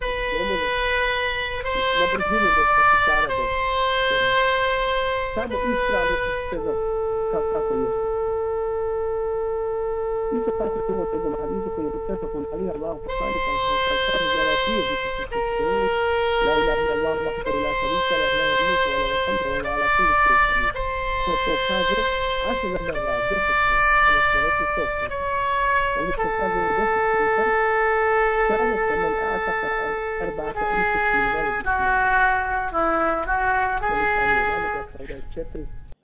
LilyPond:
\new Staff \with { instrumentName = "oboe" } { \time 4/4 \tempo 4 = 55 b'4. c''8 d''4 c''4~ | c''4 b'4 a'2~ | a'1 | c''2 ais'2 |
c''2 d''4 c''4~ | c''4 d''2 cis''4 | a'1 | gis'4 fis'4 e'8 fis'8 gis'4 | }